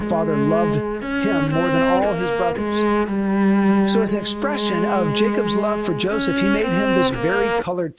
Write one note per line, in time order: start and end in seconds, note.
0.00 1.01 G#3
1.01 1.50 C#4
1.50 2.01 C4
2.04 2.55 A#3
2.57 3.07 G#3
3.07 4.07 G3
4.07 6.10 G#3
6.10 6.61 C#4
6.61 7.12 C4
7.14 7.62 A#3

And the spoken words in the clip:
father loved him more than all his brothers. So as an expression of Jacob's love for Joseph, he made him this very colored